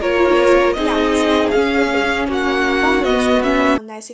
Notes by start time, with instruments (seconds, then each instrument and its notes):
0.00 cello A#3, viola F4, violin A#4 C#5
0.73 cello C4, viola D#4, violin G#4 D#5
1.50 viola C#4, cello C#4, violin F5
2.28 cello A#3, violin F#4 F#5
3.03 cello B3, viola B3, violin D#5
3.42 viola C#4, violin E5